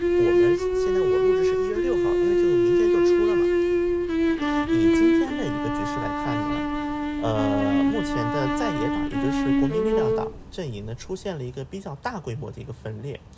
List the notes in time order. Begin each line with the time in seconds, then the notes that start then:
0.00 F4
0.58 F#4
1.74 F4
4.08 E4
4.39 D4
4.67 E4
5.29 D4
7.35 C#4
7.93 D4
9.11 C#4
9.70 A3